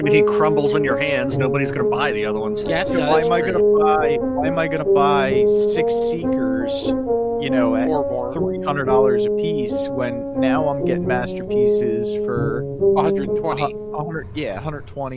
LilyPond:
\new Staff \with { instrumentName = "tuba" } { \time 4/4 \tempo 4 = 136 gis2 cis'4 cis4 | gis2 cis'8 c'8 ais4 | gis4 ais8 c'8 cis'4 g4 | gis4 ais4 c'4 cis'8 c'8 |
ais4 c'4 cis'4 fis4 | gis2 cis'4. c'8 | cis'8 f8 fis4 gis2 | cis4 g4 gis2 | }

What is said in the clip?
and he crumbles in your hands, nobody's going to buy the other ones. Yeah, that's, Yeah, that's why am I going to buy? Why am I going to buy six seekers? You know, at more. three hundred dollars a piece when now I'm getting masterpieces for 120. hundred. Yeah, 120,